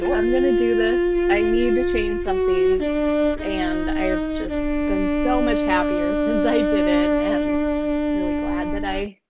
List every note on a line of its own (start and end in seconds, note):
0.00 2.25 F4
2.25 2.79 F#4
2.79 3.36 D4
3.39 4.48 D#4
4.48 9.01 D4